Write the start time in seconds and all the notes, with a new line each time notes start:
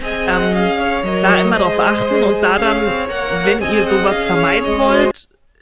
0.00 C4 G#4 D#5 G#5
0.29 F#5
0.52 C#4 F5
0.78 C#5
1.02 F#3 A#4 D#5
1.52 G#3 G#4 C5
2.55 C#4 C#5 F5
2.84 C4
3.08 A#3 A#4 F#5
3.59 C4 G#4 D#5 G#5
3.86 F#5
4.09 C#4 F5
4.34 C#5
4.64 G#3 D#5
4.88 F#4 C5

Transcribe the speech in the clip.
Ähm, da immer drauf achten und da dann, wenn ihr sowas vermeiden wollt,